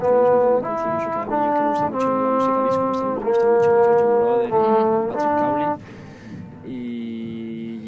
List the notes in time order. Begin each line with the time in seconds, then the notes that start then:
0.00 B3
0.62 E4
1.29 D4
1.91 C4
3.22 A#3
4.48 A3
5.13 D4